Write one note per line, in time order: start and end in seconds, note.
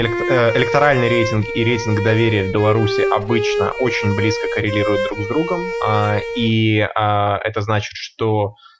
0.03 0.44 F4
0.44 0.90 A#4
0.91 1.37 C5
1.40 2.55 A#4
2.55 2.75 G#4
2.75 3.22 G4
3.28 3.71 G#4
3.71 4.64 A#4
4.66 5.11 C5
5.11 6.50 A#4